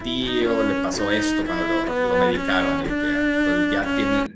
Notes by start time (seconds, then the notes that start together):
0.00 E4
0.26 D#4
0.45 C#4
0.98 D#4
1.45 E4
1.87 B3
2.36 C#4
2.88 D4
3.84 C#4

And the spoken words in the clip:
tío le pasó esto cuando lo, lo medicaron y que pues, ya, tiene,